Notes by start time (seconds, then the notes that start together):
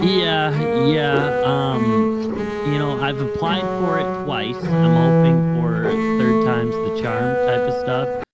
0.00 G#3
0.55 A#3
1.18 B3
1.72 A3
2.36 G#3
3.49 F#3
4.67 E3
5.88 A3
7.05 B3